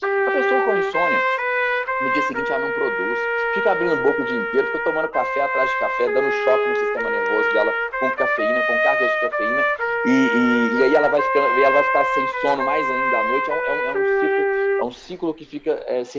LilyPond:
\new Staff \with { instrumentName = "trumpet" } { \time 4/4 \tempo 4 = 129 g'2 c''4 b'4 | c''4 ais'2.~ | ais'2. c''4~ | c''4 gis'2 ais'4~ |
ais'4 c''8 d''8 dis''2 | d''4 ais'2. | c''2~ c''8 b'8 c''4~ | c''4 b'4 g'2 | }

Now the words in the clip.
A pessoa com insônia, no dia seguinte ela não produz, fica abrindo boca o dia inteiro, fica tomando café atrás de café, dando choque no sistema nervoso dela com cafeína, com cargas de cafeína, e, e, e aí ela vai, ficando, ela vai ficar sem sono mais ainda à noite, é um, é um, é um ciclo, é um ciclo que fica é, se